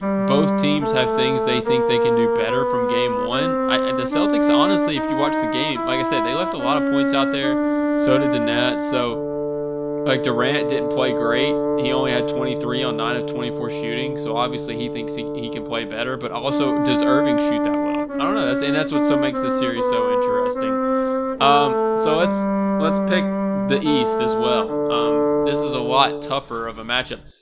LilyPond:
\new Staff \with { instrumentName = "bassoon" } { \time 4/4 \tempo 4 = 73 g4 a4 ais4 b4 | c'4 d'4 dis'4 e'4 | cis'4 d'2 d4~ | d1~ |
d1 | d'2 cis'4 d'8 c'8 | b4 c'4 a4 g4~ | g4 a4 d2 | }